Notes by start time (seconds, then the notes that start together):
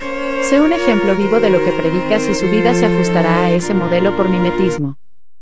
0.00 A#3 C#4 C5 C#5
0.60 F4 A#4
1.18 D#3 F#4 C5
1.79 C4
2.38 F3 F4 A4
2.99 D#4
3.59 A#2 D4 F4 A#4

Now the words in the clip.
Sé un ejemplo vivo de lo que predicas y su vida se ajustará a ese modelo por mimetismo.